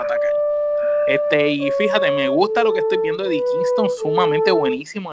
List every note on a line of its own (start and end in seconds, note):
0.00 1.59 D5
1.59 2.39 C#5
2.40 3.20 A4
3.21 3.97 B4
3.97 4.77 A4